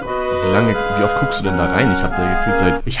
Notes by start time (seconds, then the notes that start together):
0.00 B3 F#4 B4 D#5
0.40 A#3
0.69 G#3 G#4 F5
1.41 F#3 C#4 A#4 F#5
2.08 G#3 B3 G#4 F5
2.45 A#3 C#4